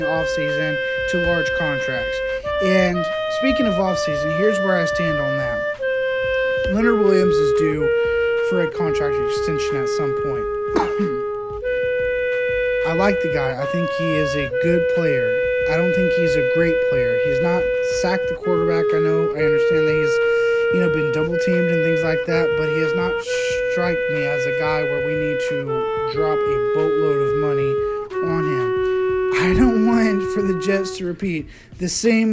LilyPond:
\new Staff \with { instrumentName = "clarinet" } { \time 4/4 \tempo 4 = 62 c''2~ c''8 d''8 dis''4 | d''2 c''4 gis'4 | ais'4 gis'2. | b'2 cis''4 b'4~ |
b'2. gis'4 | ais'2 b'4 ais'4 | b'2~ b'8 a'8 gis'4~ | gis'4 fis'2. | }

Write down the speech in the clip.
the offseason to large contracts. And speaking of offseason, here's where I stand on that. Leonard Williams is due for a contract extension at some point. I like the guy. I think he is a good player. I don't think he's a great player. He's not sacked the quarterback. I know, I understand that he's, you know, been double teamed and things like that, but he has not struck me as a guy where we need to drop a boatload of money on him. I don't want for the Jets to repeat the same